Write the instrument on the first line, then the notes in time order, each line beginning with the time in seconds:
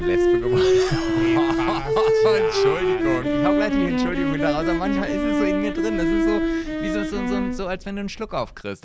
viola
0.00 F4
0.42 F#4
0.90 E4
1.85 A4
2.52 G4
2.77 F#4
2.98 E4
3.22 D4
3.68 C#4
3.88 B3
4.13 C#4
4.36 D4
4.60 E4
4.82 C#4
5.06 D4
5.74 E4
6.65 D#4
7.14 B3